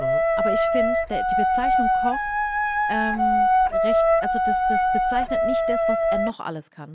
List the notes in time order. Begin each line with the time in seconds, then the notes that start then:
0.00 E5
1.09 F#5
2.10 G#5
3.16 F#5
3.71 E5
4.20 F#5
5.27 E5